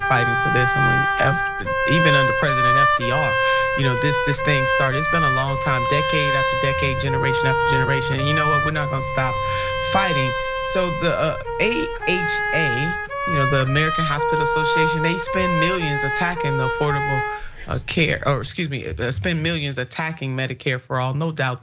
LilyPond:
\new Staff \with { instrumentName = "oboe" } { \time 4/4 \tempo 4 = 110 g'2. c''4~ | c''8 d''4 c''4. b'4 | c''4 d''4 c''2~ | c''4 ais'2 d''4 |
c''1~ | c''4 ais'4 gis'2 | cis''4 dis''4 ais'2 | c''4 gis'4 ais'4 gis'4 | }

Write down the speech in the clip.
fighting for this. I mean, F, even under President FDR, you know, this this thing started. It's been a long time, decade after decade, generation after generation. And you know what? We're not going to stop fighting. So the uh, AHA you know, the American Hospital Association, they spend millions attacking the affordable uh, care, or excuse me, uh, spend millions attacking Medicare for all, no doubt